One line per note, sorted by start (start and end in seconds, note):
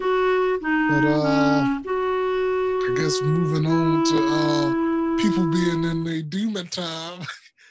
0.00 0.59 F#4
0.60 1.19 D#4
1.19 1.80 C#4
1.84 3.65 F#4
3.65 6.08 E4